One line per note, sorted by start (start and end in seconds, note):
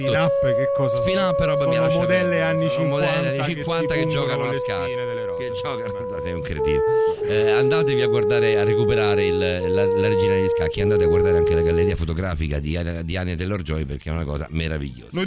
0.00 3.56 C#5
3.56 6.56 B4
6.56 7.16 A4
7.17 9.57 G#4
9.59 10.76 A#4
10.76 11.96 G#4